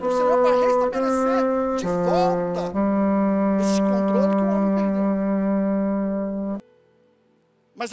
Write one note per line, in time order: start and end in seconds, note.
0.00 0.91 B3
0.92 1.82 C4
1.82 2.72 F3
2.72 6.59 G3